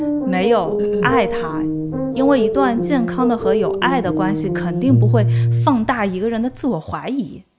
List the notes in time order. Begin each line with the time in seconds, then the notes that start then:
0.00 D4
0.20 C4
0.41 A#3
0.65 G#3
1.09 A#3
1.49 D#3
1.92 C4
2.14 A#3
2.36 A3
2.53 G3
2.76 F3
3.18 A#3
3.41 A3
3.62 G3
3.81 F3
4.04 D#3
4.47 F3
4.86 A#2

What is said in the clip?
没有爱他。因为一段健康的和有爱的关系，肯定不会放大一个人的自我怀疑。